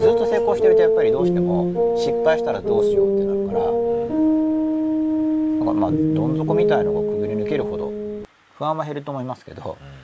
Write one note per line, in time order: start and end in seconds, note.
0.00 0.59 A#3
0.59 1.17 A3
1.17 1.74 F3
1.74 2.63 A#3
2.64 2.92 G#3
2.92 3.51 G3
3.51 4.09 A#3
4.09 5.85 D#4
5.88 6.46 D#3
6.46 8.23 G#3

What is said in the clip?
ずっと成功してるとやっぱりどうしても失敗したらどうしようってなるからなんかまあどん底みたいのをくぐり抜けるほど不安は減ると思いますけど、